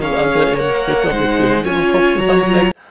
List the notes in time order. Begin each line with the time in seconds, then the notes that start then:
0.00 C#4 G#4 C#5 F5
0.55 A#3 A#4 F#5
1.09 G#3 D#4 C5
1.63 C#4 F4 C#5 G#5
2.18 F#3 F#4 A#5
2.46 F4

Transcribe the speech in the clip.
oder andere eben sprichwörtlich die Hände über den Kopf zusammenschlägt